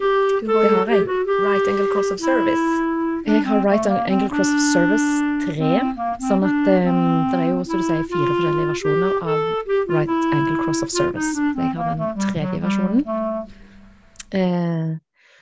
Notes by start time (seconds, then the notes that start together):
0.00 G4
0.45 A4
0.87 G4
1.05 F#4
1.25 G4
2.19 E4
3.24 D4
3.44 C4
3.68 A3
3.87 A#3
4.08 C4
4.30 D4
5.56 C4
5.95 A#3
6.19 C4
6.39 D4
6.81 C4
7.65 E4
8.08 F4
8.81 G4
9.23 A4
9.66 G4
9.86 F4
10.05 E4
10.92 F4
11.12 D#4
11.33 D4
11.53 C4
11.75 A#3
11.96 A3
12.14 G3
12.38 F#3
12.58 G3
13.04 A3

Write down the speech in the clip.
Du har Det har jeg. Right Angle Cross of Service. Jeg har Right Angle Cross of Service 3, sånn at um, det er jo, som du sier, fire forskjellige versjoner av Right Angle Cross of Service. Så jeg har den tredje versjonen. Eh,